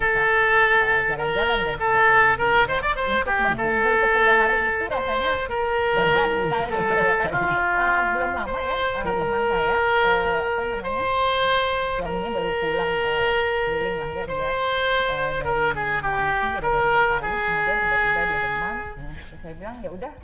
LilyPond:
\new Staff \with { instrumentName = "oboe" } { \time 4/4 \tempo 4 = 101 a'2 ais'4 a'4 | ais'8 c''16 d''16 c''8 g'8 a'2~ | a'16 c''4 ais'2 a'8.~ | a'16 f'2 c''4 ais'8.~ |
ais'2~ ais'16 c''4.~ c''16~ | c''16 ais'2.~ ais'8. | c''2 ais'8 gis'8 g'4 | ais'4 gis'2. | }